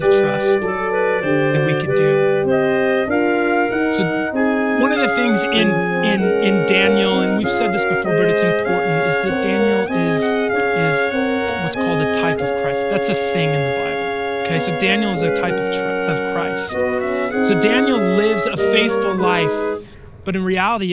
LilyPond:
<<
  \new Staff \with { instrumentName = "trumpet" } { \time 4/4 \tempo 4 = 97 d''1 | dis''4 f''4 fis''4 gis''4 | f''8 fis''8 gis''4 fis''2 | f''4 dis''4 f''4 fis''4 |
gis''8 fis''8 f''4 fis''4 gis''4 | f''1~ | f''4 fis''2 dis''8 e''8 | fis''4 e''4 dis''8 cis''8 b'4 | }
  \new Staff \with { instrumentName = "clarinet" } { \time 4/4 b'4 a'8 b'8 c''4 b'4 | c''4 ais'2 gis'4~ | gis'2 ais'2 | gis'8 ais'8 c''4 cis''2 |
dis''4 cis''2 dis''4 | cis''1~ | cis''8 b'8 ais'2 fis'4 | gis'2 ais'4 gis'4 | }
  \new Staff \with { instrumentName = "horn" } { \time 4/4 g'4 a'4 g'8 fis'8 g'4~ | g'4 f'4 dis'2 | cis'4. c'8 cis'4. dis'8 | f'8 fis'8 gis'2 ais'4 |
gis'2 ais'4 gis'4~ | gis'1 | cis'2. b8 cis'8 | dis'4 cis'4 ais4 dis'4 | }
  \new Staff \with { instrumentName = "tuba" } { \time 4/4 g4 fis4 d4 g4 | c'4 d'4 dis'4 c'4 | cis'4 f4 gis4 ais8 c'8 | cis'4 gis4 cis'4 c'8 ais8 |
c'4 cis'4 c'8 ais8 c'4 | cis'2.~ cis'8 b8 | ais8 gis8 fis2 b4 | c'4 cis'4 g4 gis4 | }
>>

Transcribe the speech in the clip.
of trust that we could do. So, one of the things in in in Daniel, and we've said this before, but it's important, is that Daniel is is what's called a type of Christ. That's a thing in the Bible. Okay, so Daniel is a type of tr- of Christ. So Daniel lives a faithful life, but in reality,